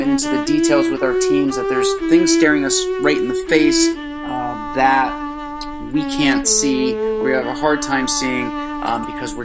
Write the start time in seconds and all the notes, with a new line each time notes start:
0.00 C#4
0.22 D4
0.45 E4
0.96 F#4
1.49 G4
2.00 E4
2.46 F#4
3.47 E4
3.94 D4
5.94 C#4
6.44 A3
7.42 D4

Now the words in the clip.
and into the details with our teams that there's things staring us right in the face uh, that we can't see or we have a hard time seeing um, because we're